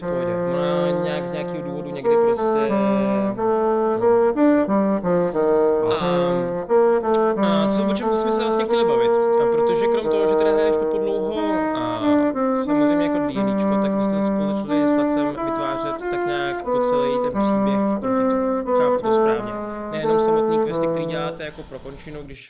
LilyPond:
\new Staff \with { instrumentName = "bassoon" } { \time 4/4 \tempo 4 = 90 f2. ais8 a8 | g4 a4 ais8 d'8 g8 f8 | dis4 f4 ais8 a8 g4 | a4 ais2 dis4~ |
dis4 dis'4 d'8 c'8 d'4 | g2 d'4 e'4 | f'4 b4 g4 c'4 | b8 a8 gis4 a4 e4 | }